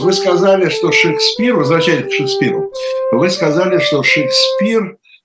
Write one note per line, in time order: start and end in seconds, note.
0.00 0.67 G4
0.68 1.35 A4
1.35 2.02 B4
2.02 2.69 G4
2.72 3.36 C5
3.36 4.03 D5
4.04 4.72 C5